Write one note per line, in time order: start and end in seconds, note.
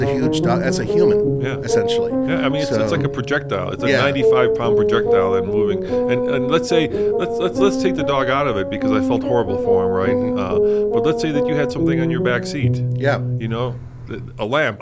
0.00 0.19 C#3
0.21 0.41 D#3
0.41 0.62 F3
0.65 0.86 F#3
0.87 1.24 G#3
1.24 1.66 C#3
1.67 2.09 A#3
2.10 2.49 C4
2.49 2.91 C#4
2.95 3.78 C#3
3.78 4.18 C#4
4.18 4.60 A3
4.63 5.05 G#3
5.05 5.46 A#3
5.46 5.67 G#3
5.67 5.88 F#3
5.89 6.69 B3
6.69 6.90 A#3
6.92 7.11 G#3
7.11 7.53 A#3
7.55 7.97 C4
7.98 8.80 C#4
8.80 9.22 C4
9.23 9.43 C#4
9.47 9.64 B3
9.64 10.04 A#3
10.04 10.46 B3
10.49 10.90 G#3
10.90 11.32 A#3
11.33 11.75 B3
11.78 12.17 E3
12.17 12.59 F#3
12.61 13.45 B2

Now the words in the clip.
a huge dog. That's a human, Yeah. essentially. Yeah, I mean it's, So- it's like a projectile. It's a Yeah. 95 pound projectile then moving. And and let's say let's let's let's take the dog out of it because I felt horrible for him, right? Mm-hmm. Uh, but let's say that you had something on your back seat. Yeah. You know, a lamp.